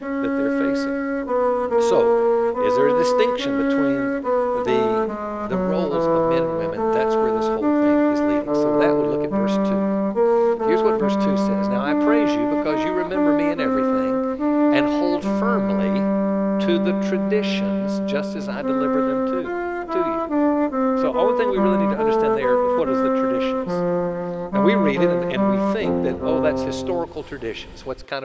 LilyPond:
\new Staff \with { instrumentName = "bassoon" } { \time 4/4 \tempo 4 = 71 cis'4. b8 ais4 b4 | cis'4 b8 a8 gis8 fis8 e4 | a4 d'4 d4 g4 | ais8 a8 g4 d'4 dis'8 d'8 |
c'4 d'4 g2~ | g2 c'4 f'8 e'8 | d'8 c'8 b8 g8 a8 b8 c'4 | f4 g8 f8 g8 f,8 c4 | }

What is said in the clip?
that they're facing. So, is there a distinction between the, the roles of men and women, that's where this whole thing is leading. So, with that, we look at verse 2. Here's what verse 2 says Now I praise you because you remember me in everything and hold firmly to the traditions just as I deliver them to, to you. So, the only thing we really need to understand there is what is the traditions. Now, we read it and, and we think that, oh, that's historical traditions, what's kind